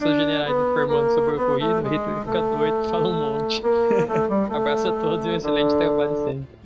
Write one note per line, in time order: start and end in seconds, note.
0.00 0.45 D4
0.45 0.88 B3
0.88 1.33 A#3
1.36 1.59 B3
1.59 1.82 A3
1.83 2.25 G#3
2.25 3.61 A3
3.62 4.07 A#3
4.07 4.28 A3
4.28 4.48 G3
4.48 5.39 A3
5.42 6.32 D3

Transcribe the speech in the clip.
seus generais informando sobre o ocorrido, Hitler fica doido, fala um monte. Abraço a todos e um excelente trabalho sempre.